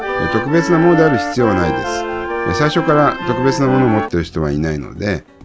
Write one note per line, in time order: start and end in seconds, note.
0.00 0.47 B3
0.00 0.24 G4
0.00 0.45 D5
0.00 0.46 G5
0.25 0.48 F4
0.46 0.89 C#4
0.46 0.91 E4
0.46 1.36 A4
0.46 0.69 A5
0.70 0.91 G5
0.89 1.34 D4
0.89 1.36 D4
0.89 1.36 F5
1.37 1.59 C4
1.37 1.82 E4
1.37 2.28 C5
1.37 1.83 G5
1.59 1.81 A#3
1.82 2.26 A3
1.82 2.72 F4
1.82 2.05 F5
2.06 3.17 G5
2.26 2.72 A#3
2.26 2.72 D5
2.72 3.18 C4
2.72 3.17 E4
2.72 3.60 C5
3.17 3.64 F3
3.17 3.39 F4
3.17 3.62 A5
3.39 3.61 E4
3.60 3.86 G3
3.60 4.09 D4
3.60 3.82 B4
3.60 4.09 G5
3.86 4.09 A3
3.86 4.08 C#5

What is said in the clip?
特別なものである必要はないです。えー最初から特別なものを持っている人はいないので、